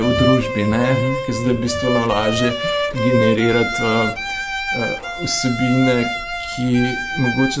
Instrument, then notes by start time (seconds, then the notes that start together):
violin
0.01 D5
0.40 C5
1.66 D5
2.09 D#5
2.49 D5
2.95 C5
3.37 F5
4.15 G5
5.03 F5
6.73 G5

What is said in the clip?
v družbi, mm -hmm. ker zdaj bi to lažje generirati uh, uh, vsebine. Ki mogoče